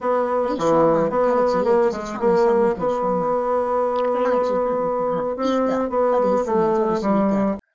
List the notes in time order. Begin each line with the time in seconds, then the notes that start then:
0.00 B3
0.58 E3
1.10 B3
1.64 A#3
1.91 G#3
2.19 A#3
2.78 B3
5.36 C4
5.89 B3
6.45 A3
7.01 G3